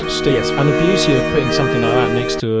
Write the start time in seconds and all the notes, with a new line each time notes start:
0.00 D#3 A#3 F#4 D#5
1.47 G4